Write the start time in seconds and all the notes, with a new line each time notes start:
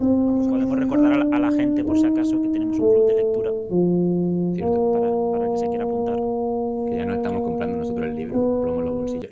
0.00 C4
0.91 D4
1.87 D#4
2.79 A3
3.70 F3
4.60 A#3
8.32 B3